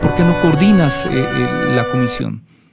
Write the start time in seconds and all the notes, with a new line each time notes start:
0.00 B2 D4 B4 F#5
0.53 C#4 C#5
1.10 B3 D5